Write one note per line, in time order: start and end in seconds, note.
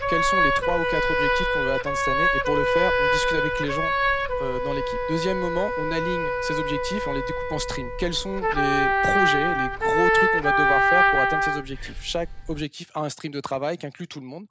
0.00 0.61 C#5
0.61 1.84 B4
1.84 2.44 C#5
2.44 3.67 B4
3.68 4.29 C#5
4.29 8.41 B4
8.41 8.54 A4
8.54 9.77 G4
9.80 10.42 A4
10.43 11.65 G4